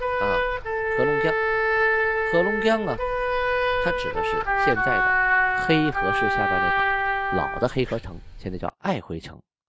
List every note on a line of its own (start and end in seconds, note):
0.00 0.59 B4
0.64 2.98 A4
2.98 4.14 B4
4.14 4.43 A4
4.45 4.74 G4
4.74 5.92 F#4
5.93 7.70 G4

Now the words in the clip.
啊，合龙江，合龙江啊，它指的是现在的黑河市下边那个老的黑河城，现在叫爱辉城，